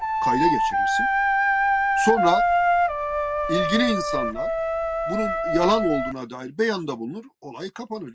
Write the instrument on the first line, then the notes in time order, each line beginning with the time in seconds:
flute
0.00 A5
0.71 G5
2.16 F5
2.87 D5
4.34 E5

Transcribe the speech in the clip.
kayda geçirirsin. Sonra ilgili insanlar bunun yalan olduğuna dair beyanda bulunur, olay kapanır.